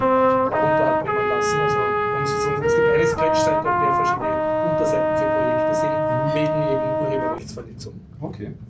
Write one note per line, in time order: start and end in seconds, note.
0.00 0.51 C4
0.52 1.05 D#4
1.06 2.61 G#4
2.61 3.14 A#4
3.17 3.65 D#4
3.65 4.17 F4
4.21 7.37 D#4